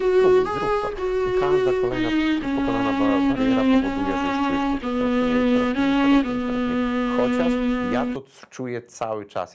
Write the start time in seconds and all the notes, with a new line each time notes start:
0.00 F#4
0.45 G#4
0.98 F#4
1.91 D#4
2.42 C#4
3.35 C4
3.82 C#4
4.82 B3
5.74 C#4
6.23 B3